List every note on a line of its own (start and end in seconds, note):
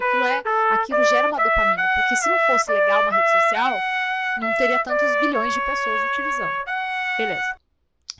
0.00 0.44 B4
0.45 0.89 A4
0.91 1.35 D5
1.37 1.77 E5
1.77 2.21 F#5
2.21 2.66 E5
2.67 3.11 D5
3.11 3.54 E5
3.54 4.41 F#5
4.41 4.85 E5
4.88 5.33 D5
5.33 6.66 C#5
6.66 7.55 F#5